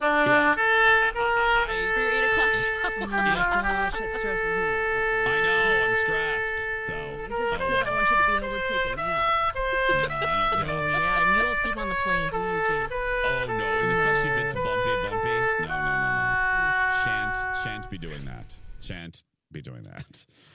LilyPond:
\new Staff \with { instrumentName = "oboe" } { \time 4/4 \tempo 4 = 107 d'4 a'4 ais'4 a'4~ | a'4. g'8 f'8 g'8 a'4~ | a'1~ | a'4 ais'8 c''8 d''4 c''4 |
e''4 c''4 e''4 d''4~ | d''4 cis''4 a'4 b'4 | a'2 b'4 a'4 | fis'1 | }